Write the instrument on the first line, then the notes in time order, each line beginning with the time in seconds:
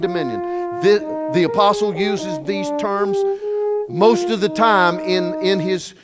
horn
0.00 F4
0.97 D#4
1.45 A#4
1.68 G#4
1.95 G4
2.17 D#4
2.43 D4
2.93 G4
3.38 G#4
3.88 F4
4.35 D#4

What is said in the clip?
dominion. The, the apostle uses these terms most of the time in, in, his,